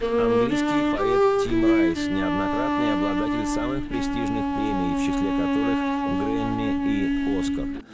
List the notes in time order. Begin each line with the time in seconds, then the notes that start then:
0.01 A#3
0.50 D4
0.97 G4
1.50 E4
1.95 D4
3.90 C#4